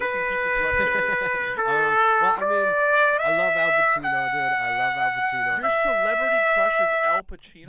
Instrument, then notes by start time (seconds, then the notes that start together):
trumpet
0.00 B4
1.57 A4
2.40 D5
3.19 E5
4.03 F#5
5.62 E5